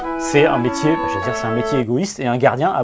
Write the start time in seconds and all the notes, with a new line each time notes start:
0.00 E4 B4 G#5
0.31 D4
0.62 C#4 C#5 A5
0.94 B3
1.20 A3 A4 E5